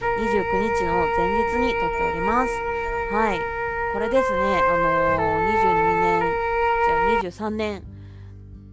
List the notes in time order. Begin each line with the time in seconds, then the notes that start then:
0.00 A#4
4.14 C5
5.18 A4
6.20 A#4